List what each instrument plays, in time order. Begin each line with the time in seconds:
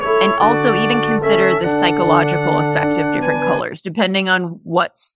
0.00 tuba A3, trombone E4, horn A4, trumpet C#5
0.40 tuba D3, trombone F#4, trumpet D5
1.21 tuba A3, trombone C#4, trumpet E5
1.62 trombone D4, tuba D4, trumpet F#5
2.01 tuba D3
2.81 tuba D4
3.19 tuba B3, horn B4, trumpet G#5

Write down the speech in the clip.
And also even consider the psychological effect of different colors, depending on what